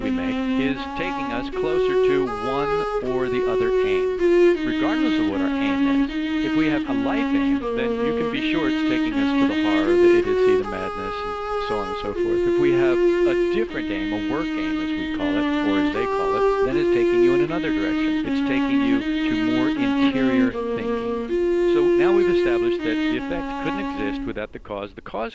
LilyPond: \new Staff \with { instrumentName = "viola" } { \time 4/4 \tempo 4 = 79 c'4 cis'4 fis'4 gis'4 | fis'4. f'8 dis'4 cis'4 | dis'4 cis'4 ais4 dis'4 | cis'8 dis'8 f'8 fis'8 gis'2 |
f'2 dis'2 | d'4 g'4 f'4 dis'4 | cis'4 dis'4 cis'8 c'8 ais4 | f'2 dis'8 cis'4. | }